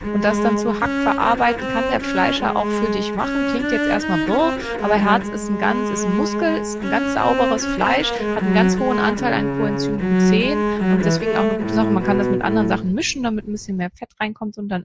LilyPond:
\new Staff \with { instrumentName = "cello" } { \time 4/4 \tempo 4 = 150 gis2 cis'4 c'8 ais8 | c'4 cis'4 gis2 | cis'4 d'4 dis'8. cis'16 c'8 ais8 | gis8 g8 gis2.~ |
gis4 cis'4 c'4 cis'8 c'8 | ais8 gis8 fis4 gis4 cis4~ | cis4 fis4 gis4 fis8 e8 | a4 a,4 b,4 a,4 | }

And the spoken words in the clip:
Und das dann zu Hack verarbeiten kann der Fleischer auch für dich machen. Klingt jetzt erstmal burr, aber Herz ist ein ganz, ist ein Muskel, ist ein ganz sauberes Fleisch, hat einen ganz hohen Anteil an Coenzym Q10 und deswegen auch eine gute Sache. Man kann das mit anderen Sachen mischen, damit ein bisschen mehr Fett reinkommt und dann